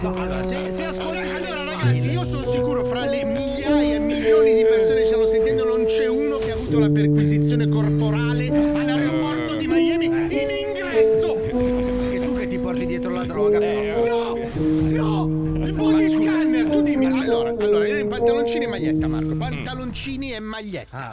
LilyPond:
\new Staff \with { instrumentName = "tuba" } { \time 4/4 \tempo 4 = 99 fis2. b,4 | b4 cis'4 d'4 a4~ | a2. d4~ | d2 d'4 dis'4 |
e'4 cis'4 a4 b4~ | b2 gis4 ais4 | dis2 dis'4. d'8 | c'8 ais8 gis4 ais4 dis4 | }